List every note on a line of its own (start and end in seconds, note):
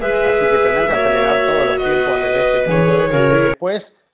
0.00 0.90 G#3
0.00 0.88 G#4
0.00 0.89 B4
0.00 1.77 E5
0.91 1.78 A#3
0.91 2.66 F#4
0.91 1.79 C#5
1.77 2.66 B3
1.77 3.10 B4
1.77 2.65 D#5
2.66 3.10 E3
2.66 3.10 G#4
2.66 3.54 C#5
3.10 3.54 C#3
3.10 3.31 F#4
3.10 3.54 A#4
3.31 3.53 E4